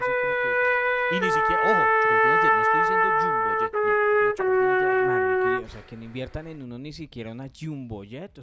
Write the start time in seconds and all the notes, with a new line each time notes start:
0.00 B4
1.21 A4
3.73 G#4
4.39 F#4